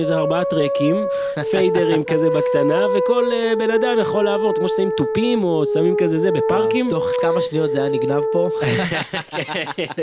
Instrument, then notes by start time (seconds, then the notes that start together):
horn
0.00 C#5
1.38 A4
2.05 B4
3.41 A4
5.46 G#4
6.14 A4
6.82 B4
7.52 A4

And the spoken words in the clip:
איזה ארבעה טרקים פיידרים כזה בקטנה וכל אה, בן אדם יכול לעבור כמו ששמים תופים או שמים כזה זה בפארקים. תוך כמה שניות זה היה נגנב פה.